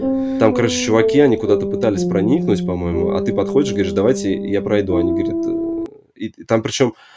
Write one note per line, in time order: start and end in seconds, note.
0.00 0.49 C4
0.49 0.96 B3
0.96 1.45 A3
1.45 1.93 G3
1.93 2.92 F3
2.92 4.89 G3
4.90 5.86 E4